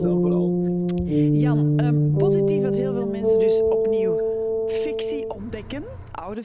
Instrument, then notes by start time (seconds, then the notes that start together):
tuba
0.00 F3
1.07 D3
2.15 G3
3.20 A3